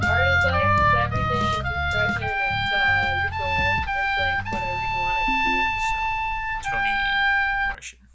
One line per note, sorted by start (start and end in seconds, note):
0.00 0.52 F5
0.52 1.07 D5
1.10 1.63 D#5
1.63 2.19 F5
2.21 3.31 G5
3.31 3.86 A5
3.86 4.42 G5
4.45 6.64 A5
6.64 7.74 G5